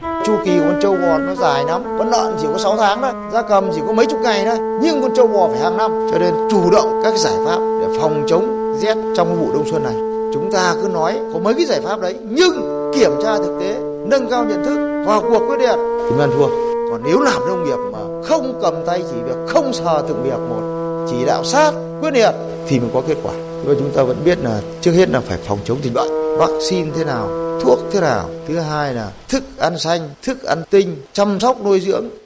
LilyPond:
\new Staff \with { instrumentName = "bassoon" } { \time 4/4 \tempo 4 = 67 e'8 d'8 cis'8 b8 a4 gis4 | a1~ | a1~ | a2 d2 |
d'4 ais2 b4 | e1~ | e1~ | e4 dis4 e2 | }